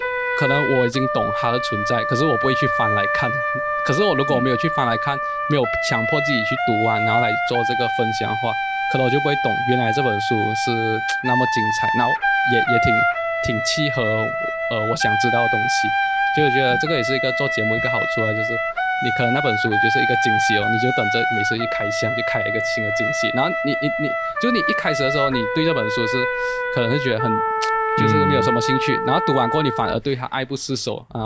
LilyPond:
\new Staff \with { instrumentName = "trumpet" } { \time 4/4 \tempo 4 = 64 b'4 d''2.~ | d''2 e''4 f''4 | g''1 | a''4 g''8 f''8 e''2 |
g''2 e''2 | fis''4 g''4 fis''4 e''4~ | e''2 d''8 e''8 b'4~ | b'4 a'2. | }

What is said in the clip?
可能我已经懂它的存在，可是我不会去翻来看。可是我如果没有去翻来看，没有强迫自己去读完，然后来做这个分享的话，可能我就不会懂原来这本书是那么精彩，然后也也挺挺契合呃我想知道的东西。就觉得这个也是一个做节目一个好处啊，就是。你可能那本书就是一个惊喜哦，你就等着每次一开箱就开一个新的惊喜。然后你你你就你一开始的时候，你对这本书是可能是觉得很就是没有什么兴趣，然后读完过后你反而对它爱不释手啊。